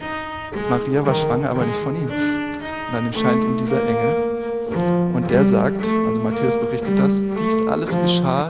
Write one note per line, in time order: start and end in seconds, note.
0.00 0.53 D#4
0.54 1.06 G#3
1.06 1.59 D#3
1.59 2.09 G#3
2.09 2.61 D4
2.61 3.14 D#4
3.15 3.67 A3
3.67 4.73 A#3
4.74 5.27 F3
5.28 5.80 G3
5.81 6.31 A3
6.31 6.84 A#3
6.85 7.35 G3
7.35 7.88 A3
7.90 8.41 F3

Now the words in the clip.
Maria war schwanger, aber nicht von ihm. Und dann erscheint ihm dieser Engel und der sagt, also Matthäus berichtet das, dies alles geschah,